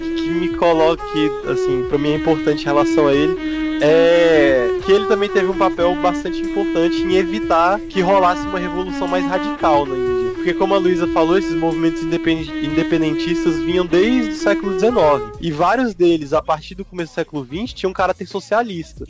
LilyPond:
\new Staff \with { instrumentName = "viola" } { \time 4/4 \tempo 4 = 125 e'4. fis'8 gis'4 fis'4 | dis'4. e'4 fis'8 dis'4 | cis'8 dis'8 e'8 fis'8 g'4 fis'8 e'8 | d'4 e'2.~ |
e'8 d'2 cis'4 d'8 | e'8 fis'4 e'2~ e'8~ | e'2 dis'4 e'4~ | e'4 dis'4 e'8 fis'8 gis'4 | }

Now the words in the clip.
que me coloque, assim, para mim é importante em relação a ele, é que ele também teve um papel bastante importante em evitar que rolasse uma revolução mais radical na Índia. Porque, como a Luísa falou, esses movimentos independentistas vinham desde o século XIX. E vários deles, a partir do começo do século XX, tinham um caráter socialista.